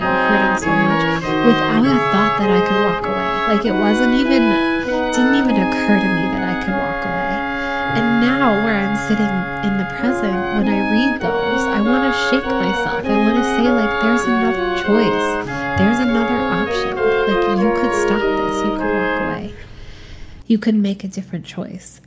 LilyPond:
<<
  \new Staff \with { instrumentName = "oboe" } { \time 4/4 \tempo 4 = 99 gis'4 cis''4 dis''4 e''4 | dis''4 e''4 fis''4 gis''4 | fis''4 gis''4. fis''8 f''4~ | f''1~ |
f''4 fis''8 gis''4 fis''4 f''8~ | f''8 fis''4 gis''8 fis''8 f''4 fis''8~ | fis''4. f''2 dis''8 | f''8 dis''8 cis''4 dis''4 c''4 | }
  \new Staff \with { instrumentName = "oboe" } { \time 4/4 dis'4 gis'8 ais'8 c''4 cis''4 | c''4 cis''4 b'2~ | b'8 a'8 gis'2.~ | gis'1~ |
gis'2~ gis'8 cis''4.~ | cis''4. dis''4 cis''4.~ | cis''8 c''4 gis'4 cis''4. | c''4 ais'2 gis'4 | }
  \new Staff \with { instrumentName = "saxophone" } { \time 4/4 c'4 cis'4 fis'4 gis'4~ | gis'2 fis'4 e'4 | dis'2. cis'4~ | cis'1~ |
cis'8 f'4 dis'4 ais'4 gis'8~ | gis'8 ais'4 gis'2 fis'8 | f'8 dis'4 cis'4 gis'4 fis'8~ | fis'8 f'4. dis'2 | }
  \new Staff \with { instrumentName = "tuba" } { \time 4/4 fis4 e4 dis4 cis4 | gis4 cis'4 dis'4 e'4 | b4 c'2 cis'4~ | cis'4 cis2.~ |
cis8 cis'4 c'4 ais8 c'8 cis'8~ | cis'8 c'8 ais8 c'4 cis'4 fis8~ | fis8 gis4 cis4 cis'8 c'8 ais8 | a4 ais8 gis8 g4 gis4 | }
>>